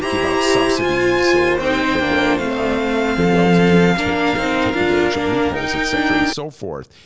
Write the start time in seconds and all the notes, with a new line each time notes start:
0.00 E4 G4 C5 A#5
0.76 F4 G#5
1.59 C4 D#4 G5
1.99 A#3 D4
2.37 A3 C4 F5
3.17 F3 A4
3.96 A#3 D4 A#4
4.36 C4 D#4
4.73 D4 F4
5.13 A#3 D4
5.52 D#4 G5
5.92 D4